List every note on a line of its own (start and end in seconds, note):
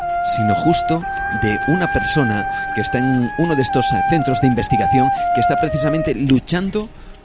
0.00 0.98 F5
1.00 3.21 G5
3.21 3.69 G#5
3.69 4.18 G5
4.18 4.41 F5
4.41 4.53 G5
4.55 4.67 G#5
4.69 5.16 G5
5.16 5.65 F5
5.65 6.14 D#5